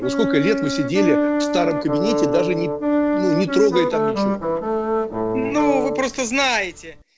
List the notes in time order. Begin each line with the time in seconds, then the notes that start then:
0.00 C#4
0.93 D4
1.86 D3
2.80 D4
3.46 C#4
3.70 B3
3.90 A3
4.14 G3
4.40 E3
4.60 A3
5.10 A2
5.54 D3